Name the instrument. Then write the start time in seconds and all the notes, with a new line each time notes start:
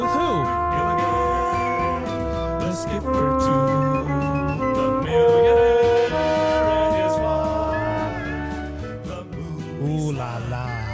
trombone
0.00 F4
2.02 E4
3.02 C4
4.06 C#4
4.56 C4
5.09 A#3
6.09 D#4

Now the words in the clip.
With who? Gilligan, the skipper too, the millionaire and his wife, the movie Ooh la la.